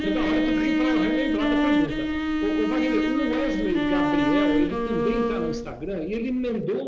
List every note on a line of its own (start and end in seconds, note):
0.00 1.39 D#4
1.39 1.86 D4
1.90 3.75 D#4
3.75 4.68 D4
4.70 5.64 A#3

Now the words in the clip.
Toda hora eu estou pedindo para relembrar da pergunta. O, o, Wagner, o Wesley Gabriel, ele também está no Instagram e ele emendou